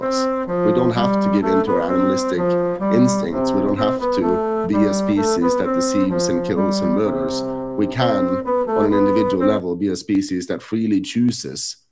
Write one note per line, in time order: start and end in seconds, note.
0.01 0.46 C4
0.46 0.93 F3
0.94 1.41 G3
1.41 1.65 A3
1.65 1.88 B3
1.88 2.35 C4
2.36 2.79 F3
2.79 3.26 G3
3.31 3.75 C3
3.75 3.99 C4
3.99 4.21 B3
4.21 4.67 A3
4.72 5.15 G3
5.15 5.38 A3
5.41 5.63 B3
5.63 6.08 C4
6.08 6.55 F3
6.55 7.01 G3
7.02 7.95 C3
7.97 8.44 C4
8.44 8.65 B3
8.65 8.89 A3
8.89 9.36 B3
9.39 9.60 C4